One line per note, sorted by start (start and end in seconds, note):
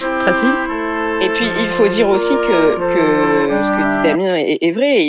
0.00 0.68 C4
0.00 1.40 E4
0.00 0.68 G4
0.00 2.07 C5
0.68 1.38 A3
0.68 2.07 A4
1.40 2.09 F3
1.40 3.14 F4
2.08 2.75 A#3
2.08 2.78 A#4
2.08 2.80 D5
2.75 3.45 F3
2.75 3.48 A4
2.75 3.48 C5
3.16 3.49 E4
3.48 4.15 G3
3.48 4.15 D4
3.48 4.15 G4
3.48 3.83 D5
3.83 4.15 E5